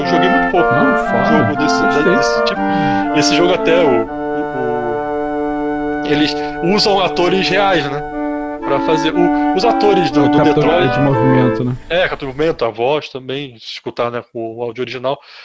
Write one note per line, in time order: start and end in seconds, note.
0.00 0.52 F3
0.00 0.52 C4
0.00 0.53 A4
0.00 0.50 F5
0.51 1.53 A#3
0.51 0.76 A#3
0.51 1.03 F4
0.51 1.01 D5
0.76 1.01 A3
1.01 1.56 G3
1.01 1.54 G4
1.01 1.52 E5
1.52 2.02 A3
1.52 2.03 C4
1.52 2.56 F4
1.52 2.02 F5
2.02 2.53 A#3
2.02 2.28 A#3
2.02 2.54 D5
2.31 2.56 A3
2.54 3.05 G3
2.54 3.55 D4
2.54 3.03 A#4
2.54 3.04 G5
3.03 3.53 D3
3.03 10.60 A4
3.03 3.54 F5
3.53 4.03 A3
3.53 4.06 C#4
3.53 4.05 E5
4.05 8.10 D3
4.05 8.59 D4
4.05 8.59 F#5
8.10 8.60 D4
8.59 9.11 C#4
8.59 9.09 E4
8.59 9.10 A5
9.11 9.57 D4
9.11 9.58 D4
9.11 9.61 F#5
9.57 10.07 C#4
9.57 10.09 E4
9.57 10.11 G5
10.10 10.59 D4
10.10 10.58 D4
10.10 10.58 F#5
10.58 11.09 G#3
10.58 11.09 B3
10.58 11.10 B4
10.58 10.83 E5
10.86 11.11 D5
11.10 11.62 A3
11.10 11.62 E4
11.10 11.61 A4
11.10 11.61 C5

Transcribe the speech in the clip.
Eu joguei muito pouco Não, foda. jogo desse, desse tipo. Esse jogo até o, o, o, eles usam atores reais, né? Para fazer. O, os atores do, do Detroit. de movimento, né? É, captura de movimento, a voz também, escutar né, o áudio original.